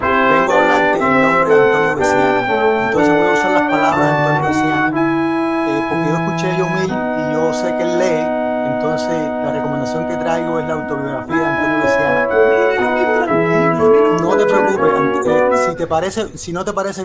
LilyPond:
<<
  \new Staff \with { instrumentName = "trumpet" } { \time 4/4 \tempo 4 = 122 c''4 d''4 e''4 fis''4 | g''2 fis''4. g''8 | a''4 fis''4 gis''2~ | gis''2 fis''2~ |
fis''1~ | fis''2. gis''4~ | gis''4 fis''2 e''4 | cis''4 b'4 cis''4 d''8 e''8 | }
  \new Staff \with { instrumentName = "horn" } { \time 4/4 g'2. a'4 | g'4 a'2 d''8 cis''8 | d''4 b'2.~ | b'1~ |
b'1~ | b'1 | cis''2 b'8 a'8 gis'4 | a'4 b'4 fis'2 | }
  \new Staff \with { instrumentName = "trombone" } { \time 4/4 e'4 d'4 c'2 | d'4 a4 d'4. e'8 | fis'2 e'2~ | e'2 dis'2~ |
dis'1~ | dis'2. e'4~ | e'2 dis'4 e'4~ | e'4. d'8 cis'4 b4 | }
  \new Staff \with { instrumentName = "tuba" } { \time 4/4 c'4 b4 c'4 a4 | b4 cis'4 d'2 | d4 dis'4 e'2 | e2 b2~ |
b1~ | b2. e'8 dis'8 | cis'8 b8 a4 b4 e4 | a4 gis4 ais4 b4 | }
>>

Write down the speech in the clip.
Vengo a hablarte el nombre de Antonio Veciana. Entonces voy a usar las palabras de Antonio Veciana eh, porque yo escuché a Yomil y yo sé que él lee. Entonces la recomendación que traigo es la autobiografía de Antonio Veciana. Mira, yo mil tranquilo, yo mil No te preocupes. eh, si te parece, si no te parece